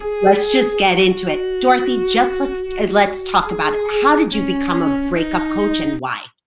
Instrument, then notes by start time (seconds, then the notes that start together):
viola
0.00 G#4
0.84 F#4
3.43 G#4
4.31 C#4
5.15 D#4